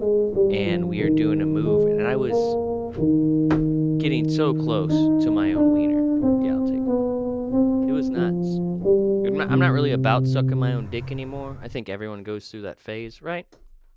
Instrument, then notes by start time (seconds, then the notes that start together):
tuba
0.00 G#3
0.34 G3
0.65 F3
0.99 D#3
1.64 G#3
2.29 A#3
2.98 D#3
4.89 D#4
5.55 D4
6.22 C4
6.87 B3
7.51 C4
8.15 F3
8.83 G3
9.48 C3